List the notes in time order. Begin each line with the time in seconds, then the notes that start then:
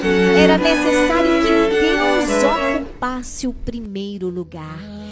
0.00 F#3 C#4 A4 F#5
0.57 B3 D4 B4 G#5
0.85 F#5
1.12 C#4 E4 E5
1.42 A4
1.69 D4 F#5
1.99 B3 D5
2.26 G#3 B4 E5
2.53 A#3 C#4 C#5